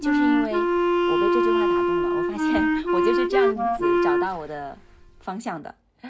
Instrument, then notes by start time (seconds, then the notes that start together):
clarinet
0.00 D4
0.50 F4
2.34 D#4
2.84 F4
3.29 G4
3.54 A#3
3.79 F4